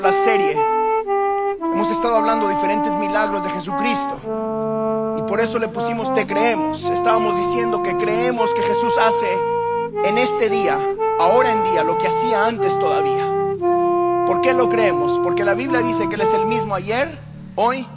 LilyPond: \new Staff \with { instrumentName = "saxophone" } { \time 4/4 \tempo 4 = 115 g'4 a'4 g'4 e'4 | d'2. cis'4 | a2. ais8 c'8 | d'8 dis'8 f'2. |
ais'2. gis'4 | g'4 a'2. | g'2 f'2~ | f'2 e'4 a'4 | }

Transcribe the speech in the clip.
la serie, Hemos estado hablando de diferentes milagros de Jesucristo. Y por eso le pusimos te creemos. Estábamos diciendo que creemos que Jesús hace en este día, ahora en día, lo que hacía antes todavía. ¿Por qué lo creemos? Porque la Biblia dice que Él es el mismo ayer, hoy